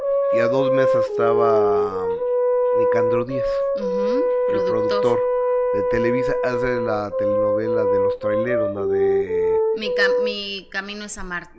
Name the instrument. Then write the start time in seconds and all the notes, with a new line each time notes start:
horn
0.00 C#5
0.55 C5
1.07 G#4
1.91 A#4
2.17 B4
3.28 C#5
3.80 B4
7.10 C5
7.62 B4
8.21 C5
8.47 D5
8.75 G4
9.26 A4
9.82 B4